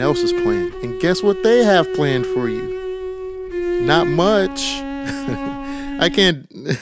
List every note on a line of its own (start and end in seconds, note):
0.00 0.70 F4
0.72 3.50 F#4
3.50 4.20 F4
4.20 6.29 C#4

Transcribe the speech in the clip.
else's plan. And guess what they have planned for you? Not much. I can't